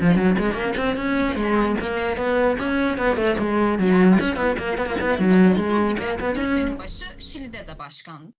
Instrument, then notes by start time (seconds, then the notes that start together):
cello
0.00 F3
0.15 F#3
0.38 G#3
0.54 A#3
0.76 C4
0.96 C#4
1.35 G#3
1.80 A#3
2.16 B3
2.58 C#4
2.97 B3
3.16 A3
3.38 G#3
3.78 F#3
4.20 C#4
4.36 B3
4.58 A#3
4.77 B3
4.86 A#3
5.00 B3
5.18 F#3
5.56 G#3
5.98 A#3
6.20 B3
6.35 C#4